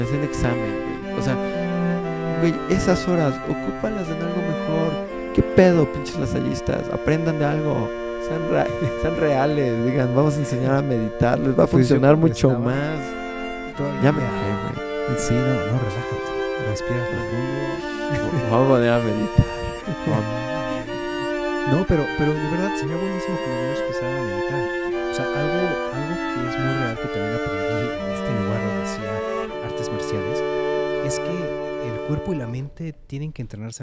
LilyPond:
<<
  \new Staff \with { instrumentName = "violin" } { \time 4/4 \tempo 4 = 59 c''4 d''4 e''2 | d''4 c''4 d''2~ | d''1~ | d''8 f''4 e''4 f''4 g''8~ |
g''8 a''2 ais''4 a''8~ | a''8 ais''8 a''8 g''8 a''8 ais''4 a''8~ | a''8 g''4 a''8 g''8 f''4 e''8~ | e''4 d''2. | }
  \new Staff \with { instrumentName = "violin" } { \time 4/4 g'1~ | g'4 f'2.~ | f'1~ | f'4. ais'4 d''4 c''8~ |
c''4. d''2 dis''8~ | dis''8 d''4 ais'4 c''4.~ | c''8 d''4 e''4 d''4.~ | d''8 cis''8 a'2. | }
  \new Staff \with { instrumentName = "viola" } { \time 4/4 e'4 b4 c'2 | ais4 c'4 ais2~ | ais1~ | ais8 c'4 g'4 a'4 g'8~ |
g'8 f'2. dis'8~ | dis'8 f'4 g'2 f'8~ | f'4. e'4 a'4 ais'8~ | ais'8 a'16 g'16 fis'2. | }
  \new Staff \with { instrumentName = "cello" } { \time 4/4 c'4 g8 f8 e8 d8 c4 | g4 a4 ais2~ | ais1~ | ais8 a4 g4 d'4 e'8~ |
e'8 f'8 e'8 d'8 c'8 ais4 c'8~ | c'8 d'4 dis'4 e'4 f'8~ | f'8 b4 cis'4 d'4 g8~ | g8 a8 d2. | }
>>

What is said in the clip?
hacían examen, güey. O sea, güey, esas horas, ocúpalas en algo mejor. ¿Qué pedo, pinches lasallistas? Aprendan de algo. Sean, rea- sean reales, digan, vamos a enseñar a meditar, les va a Pues funcionar mucho estaba- más. Todavía Ya me enojé, güey. Sí, no, no, relájate. Respira Ya profundo. Voy a poner a meditar. No, pero, pero de verdad sería buenísimo que los niños empezaran a meditar. O sea, algo, algo que es muy real que también aprendí en este lugar donde hacía artes marciales es que el cuerpo y la mente tienen que entrenarse